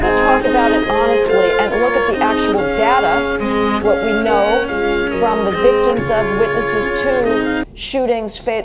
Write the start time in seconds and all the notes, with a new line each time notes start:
0.00 G#3 C4 D#4 G#4
0.40 C4 D#4 G#4 D#5
0.83 G#3 G#4 C5
1.25 A3 F4 F5
1.69 A#3 A#4 C#5
2.13 C4 D#4 G#4 D#5
2.55 C#4 F5
3.39 G#3 C4 D#5
3.81 C#4 F5
4.24 A#3 A#4 F#5
4.67 G#3 F4 F5
5.09 F#3 A#4 D#5
5.51 G#3 C4 G#4
5.97 C#3 F4 C#5
6.81 C#4
7.24 C4 D#4 D#5
7.44 F5